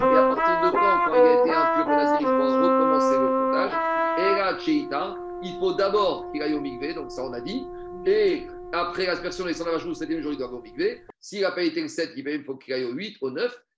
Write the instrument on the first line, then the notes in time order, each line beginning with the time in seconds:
trombone
0.00 C4
0.36 E4
0.75 F4
1.11 B3
1.49 E4
1.87 D4
2.22 C4
3.70 E4
4.42 F4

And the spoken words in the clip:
Et à partir de quand, quand il a été impur, le Nazir, il faut recommencer le comptage. Là, Cheita, il faut d'abord qu'il aille au Migvé, donc ça on a dit. Et après l'aspersion des c'était le jour, il doit aller au Migvé. S'il n'a pas été le 7, il faut qu'il aille au 8, au 9.